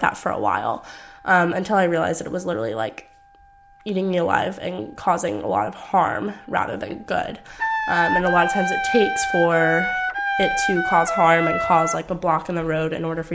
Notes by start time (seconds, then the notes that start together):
0.00 G5
7.59 A5
8.24 G5
9.49 F#5
10.13 G5
10.75 F#5
11.06 E5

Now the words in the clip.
that for a while um, until I realized that it was literally like eating me alive and causing a lot of harm rather than good. Um, and a lot of times it takes for it to cause harm and cause like a block in the road in order for